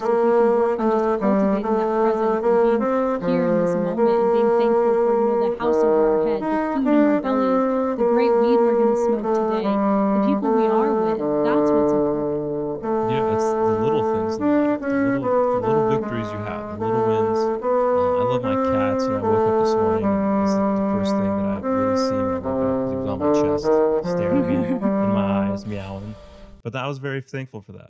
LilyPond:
\new Staff \with { instrumentName = "bassoon" } { \time 4/4 \tempo 4 = 75 ais4 a8 g8 a4 ais8 c'8 | f4 ais2 dis4 | dis'8 d'8 c'4 ais4. a8 | g4 a4 d2 |
a2 d'8 cis'8 b8 a8 | gis4 a4 b4 c'4 | a4 g2 c'4 | c4 d8 dis8 f4 g4 | }